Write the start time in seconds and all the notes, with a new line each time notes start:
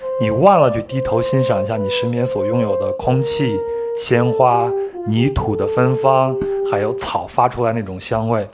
0.00 C5
0.43 D5
0.88 C5
1.70 B4
2.14 C5
2.99 A#4
4.08 A4
4.48 G4
4.93 F4
5.15 G4
5.38 A4
6.23 G4